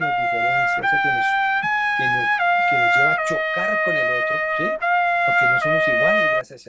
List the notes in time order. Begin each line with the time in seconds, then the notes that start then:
0.00 F5
0.82 G5
1.62 G#5
2.39 F5
3.17 D#5
4.81 F5
5.61 D#5